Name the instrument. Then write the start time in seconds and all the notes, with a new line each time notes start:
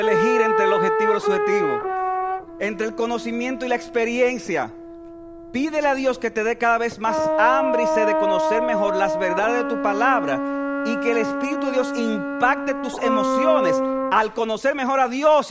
trombone
0.00 A4
1.22 G#4
1.82 F#4
2.41 E4
7.06 D#4
9.44 C#4
12.98 C4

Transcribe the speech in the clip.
elegir entre el objetivo y lo subjetivo, entre el conocimiento y la experiencia. Pídele a Dios que te dé cada vez más hambre y sed de conocer mejor las verdades de tu palabra y que el Espíritu de Dios impacte tus emociones al conocer mejor a Dios